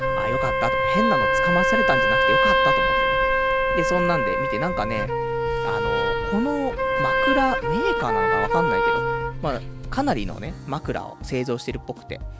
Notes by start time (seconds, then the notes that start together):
0.00 C5
5.08 A#4
6.76 C5
7.62 A#4
8.06 A4
8.49 A#4